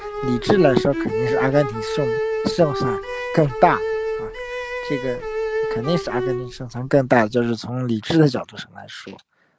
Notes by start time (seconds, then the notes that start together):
0.00 G#4
0.44 F#4
0.92 E4
1.08 A4
1.52 G#4
1.73 A4
2.60 G4
3.03 B4
3.48 A4
4.34 B4
5.20 A4
5.84 G4
6.08 F#4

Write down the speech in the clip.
理智来说，肯定是阿根廷胜胜算更大的啊。这个肯定是阿根廷胜算更大，就是从理智的角度上来说。